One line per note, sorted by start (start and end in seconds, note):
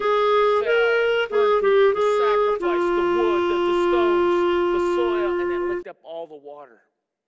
0.00 0.64 G#4
0.64 1.28 A#4
1.29 1.61 G#4
1.61 1.93 G4
1.93 2.58 G#4
2.59 5.82 F4